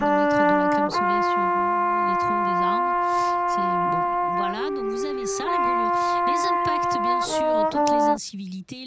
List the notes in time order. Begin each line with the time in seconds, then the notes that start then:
0.00 D4
0.93 F4
4.56 G4
5.45 F4
7.28 D#4
7.73 D4